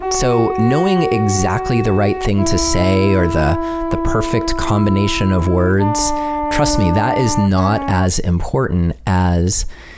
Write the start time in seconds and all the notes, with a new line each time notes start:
0.00 F#4
2.32 E4
5.75 D4
7.50 C#4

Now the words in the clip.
So knowing exactly the right thing to say or the the perfect combination of words, trust me, that is not as important as